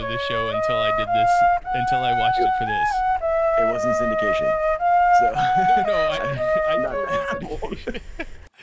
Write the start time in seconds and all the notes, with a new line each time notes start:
0.00 C#5
0.51 D#5
1.06 F5
1.64 F#5
2.66 G#5
2.91 F#5
3.20 E5
3.72 D#5
4.78 F5
5.32 F#5
5.84 D#5
6.09 C#5
6.35 D#5
6.90 C#5